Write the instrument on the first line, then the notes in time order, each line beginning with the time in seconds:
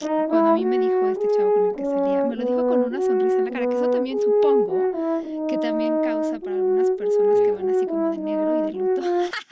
horn
0.01 D#4
0.28 E4
0.58 F#4
1.15 G#4
1.76 C#4
2.36 B3
2.90 F#4
3.49 B3
4.10 G#4
4.68 F#4
4.93 E4
5.23 D#4
6.42 F#4
6.97 G#4
7.58 F#4
7.87 E4
8.14 D#4
8.73 F#4
9.00 F4